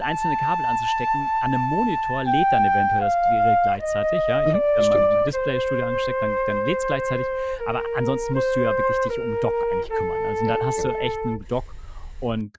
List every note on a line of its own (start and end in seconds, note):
0.00 2.25 A5
2.25 3.00 G5
3.00 3.76 F5
3.79 4.53 D#5
4.53 5.29 D5
5.32 7.58 C5
7.58 8.34 A#4
8.34 9.09 C5
9.09 9.85 A#4
9.89 11.41 A4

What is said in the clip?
einzelne Kabel anzustecken, an einem Monitor lädt dann eventuell das Gerät gleichzeitig. Ja, ich mhm, habe ja mein, mein Display-Studio angesteckt, dann, dann lädt es gleichzeitig. Aber ansonsten musst du ja wirklich dich um Dock eigentlich kümmern. Also ja, dann hast ja. du echt einen Dock und